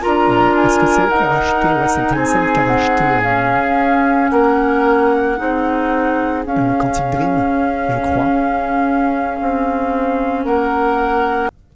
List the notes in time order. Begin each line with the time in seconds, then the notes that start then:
0.00 D4 F4 A#4 A#5
0.55 G#5
1.08 D#4 F#5
2.12 C4 G#4 G#5
2.67 F#5
3.22 C#4 F5
4.29 A#3 A#4 F#5
5.36 C4 D#4 G#4
6.45 C#4 F5
9.41 C4
10.45 A#3 A#4 F#5